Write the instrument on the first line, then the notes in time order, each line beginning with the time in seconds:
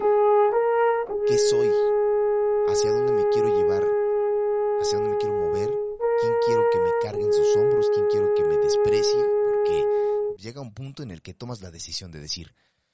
horn
0.00 G#4
0.52 A#4
1.09 G#4
5.99 A#4
7.12 G#4